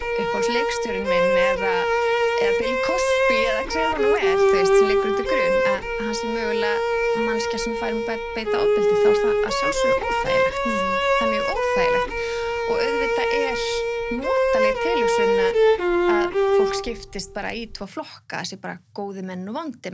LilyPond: \new Staff \with { instrumentName = "violin" } { \time 4/4 \tempo 4 = 114 ais'2 c''4 ais'4~ | ais'4 c''2 ais'8 gis'8 | g'2 c''4 ais'4~ | ais'1 |
gis'2 cis''8 c''8 ais'8 c''8 | cis''2 b'4 ais'4~ | ais'2. c''4 | ais'4. a'8 f'4 g'4 | }